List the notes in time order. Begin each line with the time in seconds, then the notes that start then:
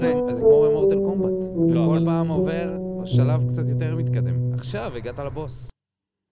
0.00 B3
0.41 A3
0.78 G3
1.17 F#3
1.54 E3
2.34 F#3
3.11 B2